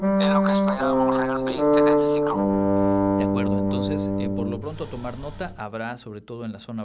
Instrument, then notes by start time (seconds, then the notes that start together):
bassoon
0.00 G3
0.77 C3
1.56 D3
2.32 G2